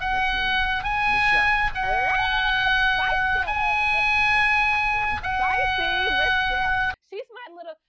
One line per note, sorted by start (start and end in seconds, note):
0.00 0.83 F#5
0.83 1.70 G#5
1.74 3.46 F#5
3.46 5.20 G#5
5.23 6.94 F#5